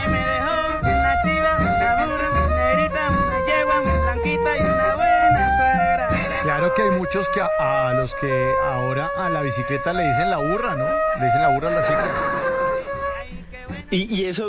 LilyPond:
\new Staff \with { instrumentName = "flute" } { \time 4/4 \tempo 4 = 145 dis''2 f''4 dis''4 | f''4 cis''4 dis''4 cis''4 | c''2 ais'4 dis''4 | f''4 g''4 f''8 dis''8 cis''4 |
c''4 cis''4 dis''4. cis''8 | c''4 cis''2. | f''4 dis''8 cis''8 dis''4 f''4 | dis''4 cis''4 c''4 cis''4 | }